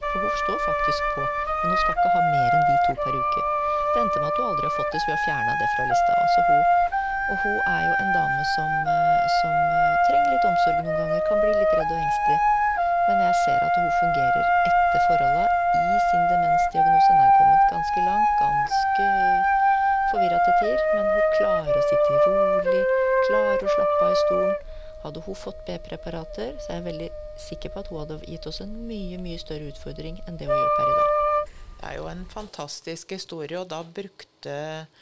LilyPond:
\new Staff \with { instrumentName = "flute" } { \time 4/4 \tempo 4 = 61 d''4. dis''8 f''4 d''4~ | d''4 gis''4 f''4 g''4~ | g''4 f''2 dis''4 | gis''4 f''2.~ |
f''4 g''4 gis''4 g''4~ | g''8 f''8 dis''4 d''4 c''4 | d''4 dis''2.~ | dis''2. d''4 | }